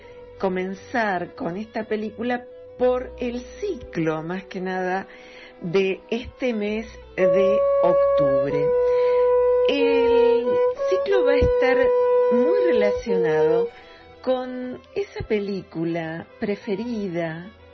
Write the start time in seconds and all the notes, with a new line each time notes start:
0.00 B4
7.17 C#5
8.49 B4
9.77 A#4
10.43 B4
10.76 C#5
11.09 B4
13.06 A#4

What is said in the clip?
comenzar con esta película por el ciclo, más que nada, de este mes de octubre. El ciclo va a estar muy relacionado con esa película preferida,